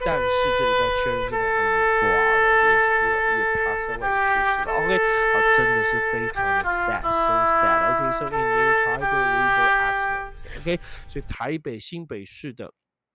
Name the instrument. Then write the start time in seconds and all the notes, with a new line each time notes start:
oboe
0.00 B4
1.31 A4
4.01 G4
4.66 A4
6.35 G4
6.63 F4
7.02 E4
8.31 A4
9.00 G4